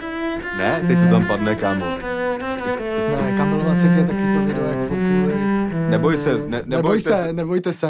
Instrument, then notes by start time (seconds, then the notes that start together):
cello
0.00 E4
0.42 F4
0.81 F3
1.22 F4
1.37 E4
1.61 D4
1.80 C4
2.00 B3
2.40 C4
2.58 B3
2.78 A3
3.19 G3
3.60 F3
4.09 G3
4.52 C3
4.89 F#3
5.30 G3
5.71 E3
6.11 D3